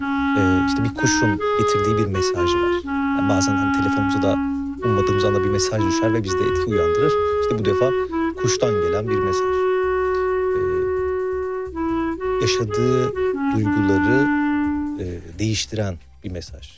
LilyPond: \new Staff \with { instrumentName = "clarinet" } { \time 4/4 \tempo 4 = 128 cis'2 dis'4 gis'4~ | gis'8 fis'8 f'4 cis'2~ | cis'2~ cis'16 fis'4.~ fis'16~ | fis'16 e'4 fis'4 gis'4.~ gis'16~ |
gis'16 fis'4 e'8 fis'8 gis'4 fis'8.~ | fis'1~ | fis'4 e'4 fis'4 gis'4 | fis'8 cis'8 d'2. | }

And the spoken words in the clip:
e, işte bir kuşun getirdiği bir mesaj var. Yani bazen hani telefonumuza da ummadığımız anda bir mesaj düşer ve bizde etki uyandırır. İşte bu defa kuştan gelen bir mesaj. E, yaşadığı duyguları e, değiştiren bir mesaj.